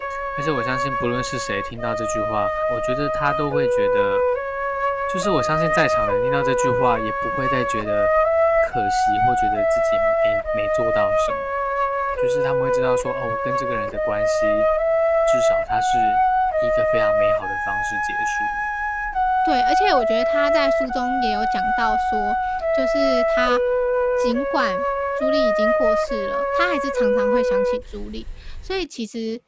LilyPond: \new Staff \with { instrumentName = "flute" } { \time 4/4 \tempo 4 = 69 cis''2 dis''2 | b'4 cis''4 dis''4 b'4 | cis''4 dis''8 e''8 fis''4 e''4 | dis''4 cis''4 b'4 cis''4 |
dis''4 e''4 fis''4 dis''4 | gis''2 fis''4 e''4 | fis''2 e''4 b'4 | cis''4 dis''4 cis''4 b'4 | }